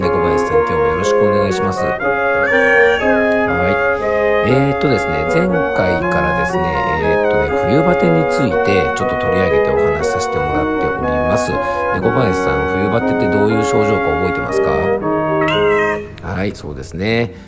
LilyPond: <<
  \new Staff \with { instrumentName = "trumpet" } { \time 4/4 \tempo 4 = 120 cis''2.~ cis''8 dis''8 | f''4 g''4 gis''4 f''4 | dis''4 f''2 fis''4 | gis''4 ais''4 gis''8 fis''8 f''4~ |
f''4 fis''4 dis''4. e''8 | fis''2 gis''2 | fis''2. f''4~ | f''4 dis''4 cis''4 c''4 | }
  \new Staff \with { instrumentName = "horn" } { \time 4/4 gis'4 ais'4 c''4 ais'8 c''8 | cis''2 dis''4 cis''4 | c''4 cis''2.~ | cis''2 c''4 cis''4~ |
cis''2 b'2 | cis''8 b'8 ais'4 dis''4 cis''8 b'8 | ais'2 gis'2~ | gis'4 ais'4 gis'8 g'8 gis'4 | }
  \new Staff \with { instrumentName = "trombone" } { \time 4/4 f'2. fis'4 | gis'4 ais'4 gis'2~ | gis'2. cis'8 dis'8 | f'4 fis'8 f'8 dis'4 gis'4~ |
gis'4 fis'2 gis'4 | fis'2. f'4 | cis'2 dis'4 cis'4~ | cis'4. ais8 dis'2 | }
  \new Staff \with { instrumentName = "tuba" } { \time 4/4 cis'8 c'8 ais4 gis4 fis4 | cis'4 c'8 ais8 c'4 cis'4 | gis4 cis'4. b8 ais4 | f4 fis4 gis4 cis'4 |
b4 ais4 b8 ais8 gis4 | ais4 dis'8 cis'8 b4 cis'4 | fis2 c'4 cis'4~ | cis'4 g4 dis4 gis4 | }
>>